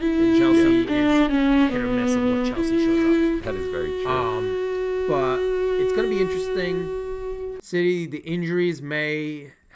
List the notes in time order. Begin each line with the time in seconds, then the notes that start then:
0.00 E4
0.88 D4
1.29 C#4
1.69 B3
2.55 E4
3.43 F#4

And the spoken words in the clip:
and Chelsea is hit or miss of what Chelsea shows up. That is very true. Um, but it's going to be interesting. City, the injuries may